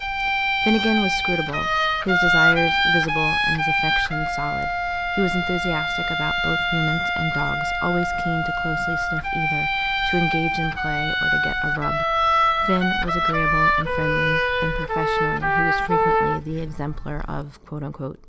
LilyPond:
\new Staff \with { instrumentName = "oboe" } { \time 4/4 \tempo 4 = 117 g''2. dis''4 | f''4 g''4 gis''4 g''4 | f''1~ | f''1~ |
f''2 g''2~ | g''4 fis''2 e''4~ | e''4 fis''8 e''8 d''4 b'4~ | b'4 a'4 g'4 a'4 | }